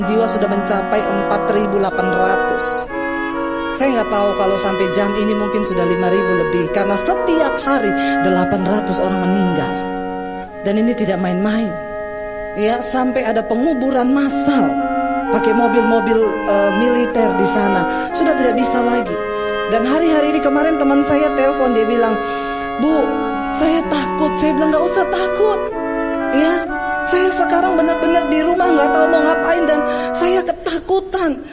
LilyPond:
<<
  \new Staff \with { instrumentName = "flute" } { \time 4/4 \tempo 4 = 63 fis'2 b'4 cis''4 | dis''2 cis''4 dis''4 | f''4 fis''2 dis''4~ | dis''2. f''4 |
g''4 gis''4 fis''4 f''4 | dis''4 f''2. | fis''4 a''4 d''4 e''4 | fis''4 e''4 fis''8 e''8 d''8 e''8 | }
  \new Staff \with { instrumentName = "oboe" } { \time 4/4 cis'2 fis'4 gis'8 ais'8 | b'2 cis''4 b'8 ais'8 | gis'4 ais'2 gis'4~ | gis'1 |
ais'4 c''4 ais'4 gis'8 ais'8 | c''4 cis''2.~ | cis''2 b'4 a'8 g'8 | fis'4 b'4 fis'2 | }
  \new Staff \with { instrumentName = "clarinet" } { \time 4/4 ais2 b4 e'4 | fis'1 | cis'2. c'4~ | c'2. cis'4~ |
cis'4 dis'4 cis'8 dis'8 f'8 fis'8 | gis'1 | cis'4 fis'2 e'4 | d'2 cis'4 b4 | }
  \new Staff \with { instrumentName = "bassoon" } { \time 4/4 fis4 e4 dis4 cis4 | b,4 b4 ais4 b4 | cis'4 fis2 gis4~ | gis2. cis'8 c'8 |
ais4 gis4 ais8 c'8 cis'4 | gis4 cis'2. | a8 gis8 fis4 b4 cis'4 | d'4 gis4 ais4 b4 | }
>>